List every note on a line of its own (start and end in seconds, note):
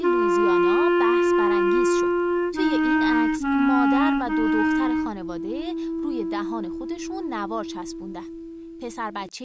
0.00 2.53 F4
2.53 3.37 D#4
3.39 4.24 C#4
4.24 5.08 D#4
5.08 9.29 E4